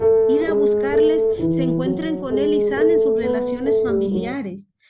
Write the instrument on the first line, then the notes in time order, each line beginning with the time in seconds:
tuba
0.00 A3
0.46 G#3
0.91 A3
1.39 E3
1.83 F#3
2.30 G#3
2.77 A3
3.22 B3
3.64 A3
3.87 G3
4.13 F#3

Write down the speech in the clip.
Ir a buscarles, se encuentren con Él y sanen sus relaciones familiares,